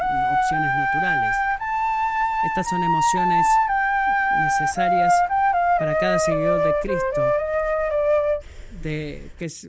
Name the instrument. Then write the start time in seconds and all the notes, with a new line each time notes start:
flute
0.00 F#5
0.52 G5
1.59 A5
2.64 A#5
3.16 A5
3.67 G5
4.75 F5
5.29 G5
5.53 F5
5.78 D#5
6.30 D5
6.87 C5
7.11 D5
7.37 D#5
7.90 D5